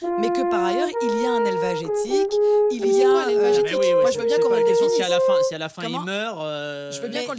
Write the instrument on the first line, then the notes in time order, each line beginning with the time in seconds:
horn
0.02 F4
0.92 A#4
1.84 G#4
2.09 G4
2.28 G#4
2.79 G4
3.22 G#4
3.70 C5
4.14 A#4
5.05 C5